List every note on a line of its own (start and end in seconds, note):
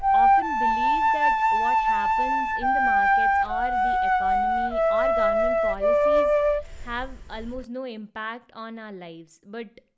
0.00 0.41 G5
0.41 2.61 A5
2.61 3.45 G5
3.47 4.70 F#5
4.70 5.75 E5
5.79 6.64 D5